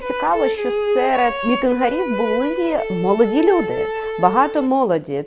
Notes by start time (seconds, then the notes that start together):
0.00 B4
0.32 A4
0.57 G#4
1.12 C#5
1.65 B4
2.76 A4